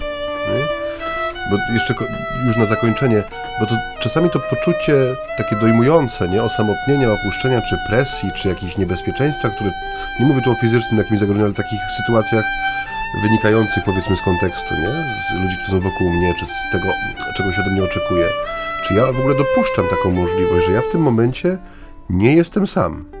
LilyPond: \new Staff \with { instrumentName = "violin" } { \time 4/4 \tempo 4 = 91 d''4. e''8 fis''4 e''4~ | e''4 fis''4 dis''2 | e''4 fis''2.~ | fis''4. g''2~ g''8~ |
g''4. fis''4 g''4 a''8~ | a''8 g''8 a''16 ais''16 a''8 g''2 | a''4 g''4 fis''4 d''4 | e''4 c''4 b'8 a'4. | }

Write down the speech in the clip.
Nie? Bo jeszcze już na zakończenie, bo to czasami to poczucie takie dojmujące, nie? Osamotnienia, opuszczenia, czy presji, czy jakichś niebezpieczeństwa, które, nie mówię tu o fizycznym jakimś zagrożeniu, ale takich sytuacjach wynikających powiedzmy z kontekstu, nie? Z ludzi, którzy są wokół mnie, czy z tego, czego się ode mnie oczekuje. Czy ja w ogóle dopuszczam taką możliwość, że ja w tym momencie nie jestem sam.